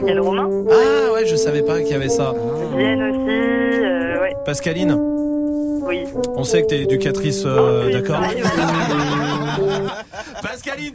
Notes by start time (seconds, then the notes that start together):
0.00 G3
0.64 A3
2.05 A#3
2.71 C4
4.10 C#4
4.78 D4
5.80 C#4
6.15 B3
6.48 A3
6.82 G3
7.52 A3
7.81 G3
8.18 F#3
8.52 E3
8.86 D3
9.55 G3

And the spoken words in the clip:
Il y a le Romain. Ah ouais, je savais pas qu'il y avait ça. Vienne aussi, euh, ouais, Pascaline, oui. on sait que t'es éducatrice, euh, Plus, d'accord Pascaline,